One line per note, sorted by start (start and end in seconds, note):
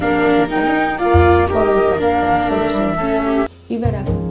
0.00 0.50 A#3
0.00 0.48 D4
0.00 0.98 A#4
0.00 0.47 F5
0.48 0.98 D#4
0.48 1.00 D#4
0.48 0.99 G5
0.98 1.49 A#3
0.98 1.47 F4
0.98 1.47 D5
0.98 1.48 F5
1.47 1.98 D#3
1.47 1.96 G4
1.47 2.97 A#4
1.47 1.99 D#5
1.97 2.47 A#3
1.97 2.96 D4
1.97 2.50 F5
2.47 2.72 A3
2.47 3.46 E5
2.72 2.95 G3
2.95 3.45 A3
2.95 3.46 C#4
2.95 3.22 A4
3.25 3.46 G4